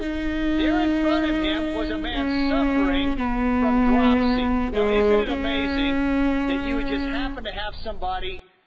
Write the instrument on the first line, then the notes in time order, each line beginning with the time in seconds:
viola
0.00 D#4
2.13 C#4
3.17 B3
4.73 G#3
5.27 C#4